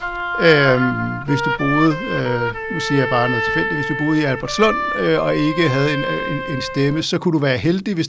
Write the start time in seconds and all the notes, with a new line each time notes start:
0.00 F4
1.27 A#4
1.58 D5
1.89 C5
2.23 A#4
2.53 A4
4.45 D5
5.14 C5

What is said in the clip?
øh, hvis du boede, øh, nu siger jeg bare noget tilfældigt, hvis du boede i Albertslund øh, og ikke havde en, øh, en, en stemme, så kunne du være heldig, hvis